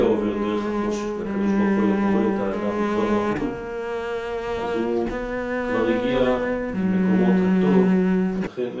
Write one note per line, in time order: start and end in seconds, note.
0.00 1.25 G#3
1.25 2.52 G3
2.52 3.36 G#3
3.36 5.06 A#3
5.09 6.73 B3
6.73 8.42 F#3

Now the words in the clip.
עובר דרך החושך והקדוש ברוך הוא היה בורא את האדם כבר מהול, אז הוא כבר הגיע ממקומות הטוב, ולכן